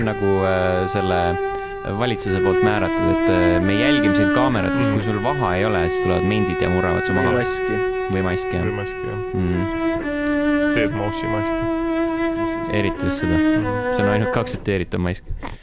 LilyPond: \new Staff \with { instrumentName = "cello" } { \time 4/4 \tempo 4 = 132 g'1~ | g'4 fis'4 e'2 | d'2 cis'4 fis'4~ | fis'1~ |
fis'1~ | fis'4 e'4 d'2 | e'1~ | e'8 cis'8 dis'4 b2 | }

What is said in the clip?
on nagu äh, selle valitsuse poolt määratud, et äh, me jälgime sind kaameratest mm, Mhm. -hmm. kui sul vaha ei ole, siis tulevad mendid ja murravad su või maha maski, või maski jah või maski jah, mm. -hmm. Teed Mouse'i maski eriti just seda, mm. -hmm. see on ainuke aktsepteeritav mask